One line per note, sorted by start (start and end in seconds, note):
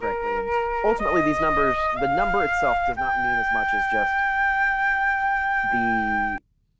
0.00 0.98 A#4
0.98 1.96 D#5
1.96 2.94 F5
2.96 6.38 G5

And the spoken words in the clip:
correctly. And ultimately, these numbers, the number itself does not mean as much as just the